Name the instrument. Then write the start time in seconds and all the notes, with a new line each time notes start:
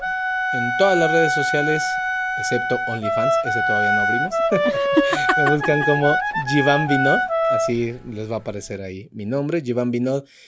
clarinet
0.00 F#5
3.01 E5
3.44 F#5
4.29 E5
4.50 D5
4.71 C#5
5.14 F#5
5.58 G#5
6.01 F#5
6.20 G#5
6.32 A5
6.44 G#5
6.87 F#5
7.28 E5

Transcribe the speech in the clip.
En todas las redes sociales, excepto OnlyFans, ese todavía no abrimos. Me buscan como Jivan Vinod, así les va a aparecer ahí mi nombre, Jivan Vinod.